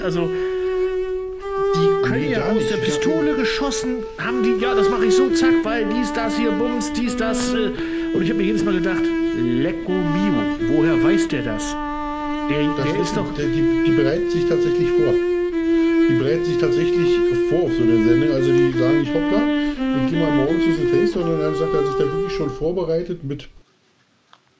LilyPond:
\new Staff \with { instrumentName = "viola" } { \time 4/4 \tempo 4 = 85 fis'2 g'4 a'4~ | a'2 fis'8 g'8 fis'8 e'8 | d'2 b4 e'4~ | e'2 d'4 e'4 |
d'2. e'4 | f'2 e'4 f'4~ | f'4 e'4 f'8 e'8 d'4 | c'8 d'8 e'8 f'8 g'2 | }